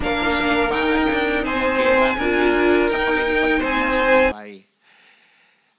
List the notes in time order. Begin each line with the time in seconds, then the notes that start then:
0.00 A#3 D4 A#4 F5
0.71 D#4 G5
1.11 D4
1.44 C4 C5 G#5
2.18 D4 F4 A#4
2.89 D#4 G5
3.59 C4 C5 G#5